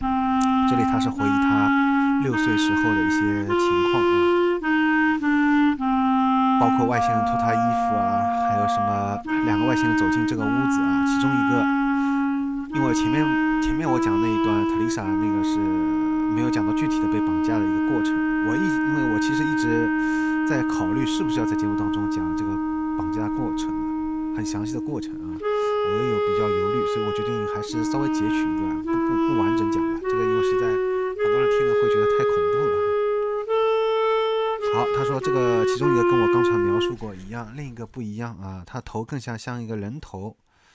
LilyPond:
\new Staff \with { instrumentName = "clarinet" } { \time 4/4 \tempo 4 = 52 c'4 cis'4 dis'4 f'4 | dis'8 d'8 c'4 ais2 | dis'4 cis'2 dis'4 | e'4 dis'2.~ |
dis'1~ | dis'2 gis'2 | dis'4 e'4 fis'4 gis'4~ | gis'4 a'4 gis'8 fis'8 f'4 | }